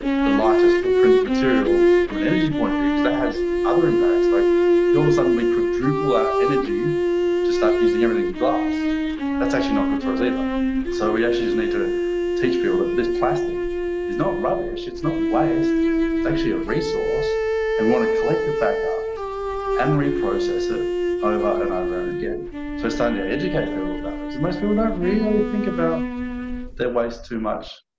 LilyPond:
\new Staff \with { instrumentName = "viola" } { \time 4/4 \tempo 4 = 72 cis'8 f'8 fis'8 c'8 f'8 dis'8 d'4 | f'2. g'4 | f'2 dis'4 cis'4 | c'4 f'2.~ |
f'2 e'2 | a'2. g'4 | f'2. d'4~ | d'2 b2 | }